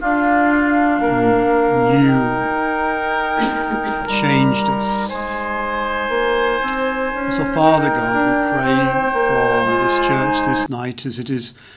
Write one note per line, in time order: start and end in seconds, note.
0.00 1.99 D4
0.00 1.00 D4
0.00 1.01 F4
0.00 2.04 F5
1.00 2.00 A#3
1.00 5.08 A#4
1.99 9.62 D#4
1.99 4.03 D#4
2.06 4.06 G5
4.06 5.10 G3
4.06 5.07 A#5
5.08 6.08 G#3
5.08 7.62 C5
5.08 7.60 G#5
6.08 6.59 A#3
6.61 7.12 C4
7.13 7.61 C#4
7.60 8.12 D#4
7.60 8.63 A#4
7.60 9.63 G5
8.12 8.61 D4
8.61 9.12 C4
8.61 10.66 C5
9.13 9.63 A#3
9.63 10.64 G#3
9.63 10.16 F4
9.63 10.66 G#5
10.16 10.66 D#4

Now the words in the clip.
And you changed us. And so, Father God, we pray for this church this night as it is